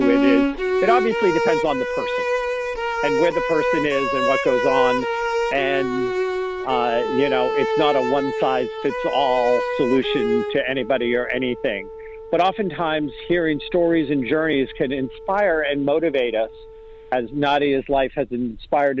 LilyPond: \new Staff \with { instrumentName = "violin" } { \time 4/4 \tempo 4 = 108 cis'4 fis'4 ais'4 b'4~ | b'4 ais'4 b'4 cis''4 | b'4 ais'4 fis'2 | a'1 |
b'2 gis'4 a'4~ | a'1~ | a'1~ | a'1 | }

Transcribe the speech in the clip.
with, is it obviously depends on the person and where the person is and what goes on. And, uh, you know, it's not a one size fits all solution to anybody or anything. But oftentimes, hearing stories and journeys can inspire and motivate us, as Nadia's life has inspired